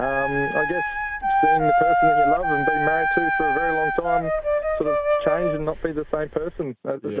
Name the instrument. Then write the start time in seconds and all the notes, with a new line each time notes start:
flute
0.00 G#5
1.21 G5
1.58 F5
2.41 G5
4.03 F5
4.21 D#5
4.43 D5
4.61 D#5
4.83 D5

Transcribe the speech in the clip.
um, I guess seeing the person that you love and been married to for a very long time sort of change and not be the same person as, yeah.